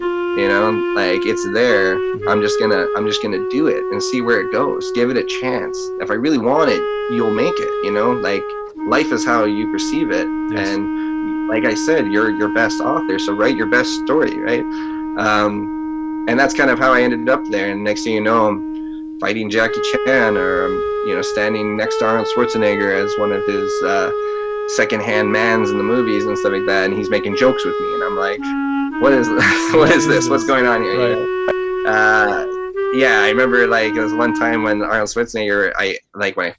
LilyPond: \new Staff \with { instrumentName = "clarinet" } { \time 4/4 \tempo 4 = 55 f'4. fis'8 gis'4 fis'4~ | fis'2 gis'2 | dis'1~ | dis'1~ |
dis'2 gis'2 | a'4 gis'2 fis'4~ | fis'4 gis'4 cis'8 dis'8 e'4 | fis'2 g'4 dis'4 | }